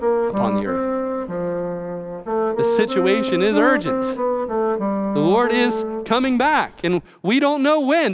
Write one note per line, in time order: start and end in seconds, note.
0.00 0.32 A#3
0.32 0.64 G3
0.64 1.27 C4
1.27 2.23 F3
2.25 2.54 A3
2.54 2.86 A#3
2.86 3.50 C4
3.50 3.82 D4
3.84 4.15 C4
4.15 4.47 B3
4.48 4.78 A3
4.78 5.41 G3
5.41 6.04 A3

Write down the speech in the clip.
upon the earth. The situation is urgent. The Lord is coming back, and we don't know when.